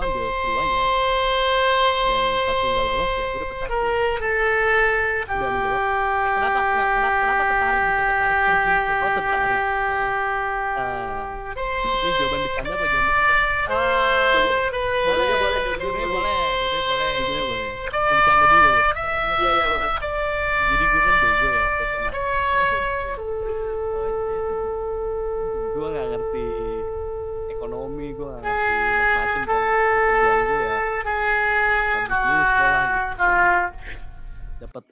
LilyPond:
\new Staff \with { instrumentName = "oboe" } { \time 4/4 \tempo 4 = 57 c''2.~ c''8 ais'8 | a'4 g'2.~ | g'2. c''4 | d''4 c''4 b'4 c''4~ |
c''4 d''4 e''4 d''4~ | d''4 cis''4 a'2~ | a'2. gis'4 | a'4. gis'4 fis'4 f'8 | }